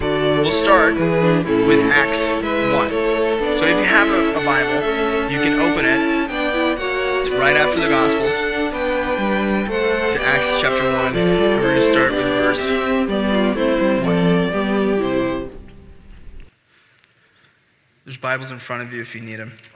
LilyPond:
<<
  \new Staff \with { instrumentName = "violin" } { \time 4/4 \tempo 4 = 124 d''4 cis''4 b'4 a'4 | cis''4 e''4 cis''4 d''4 | e''4 fis''4 e''4 fis''4 | a''4 g''4 fis''4 d''4 |
e''4 fis''4 g''2 | fis''4 g''4 e''4 d''4 | c''4 d''4 e''4 d''4 | c''4 d''2 c''4 | }
  \new Staff \with { instrumentName = "violin" } { \time 4/4 a'2 gis'4 e'4 | a'4 b'4 a'4. gis'8 | a'1~ | a'4 d''4 cis''4 b'4 |
a'2 b'2 | c''4 d''4 c''8 b'8 a'4~ | a'4 g'2~ g'8 f'8 | e'4 a'4 g'2 | }
  \new Staff \with { instrumentName = "viola" } { \time 4/4 fis'4 e'4. d'8 cis'4 | e'2. d'4 | e'4 d'4 a4 d'4 | e'4 d'8 e'8 fis'2 |
e'4 d'2. | a'4 g'2 f'4 | e'4 d'4 c'4 b4 | c'2 b4 e'4 | }
  \new Staff \with { instrumentName = "cello" } { \time 4/4 d4 a4 e4 a,4 | a4 gis4 a4 b4 | cis'4 d'4 cis'4 d'4 | cis'4 b4 ais4 b4 |
cis'4 d'4 b4 g4 | a4 b4 c'4 f8 g8 | a4 b4 c'4 g4 | a8 g8 f4 g4 c4 | }
>>